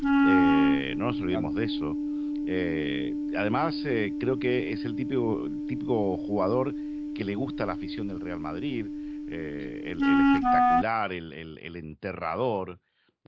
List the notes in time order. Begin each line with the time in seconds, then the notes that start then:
0.00 C#4
0.82 D4
9.98 C#4
10.41 B3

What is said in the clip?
eh, no nos olvidemos de eso. Eh, además, eh, creo que es el típico, típico jugador que le gusta la afición del Real Madrid, el, el, espectacular, el, el enterrador,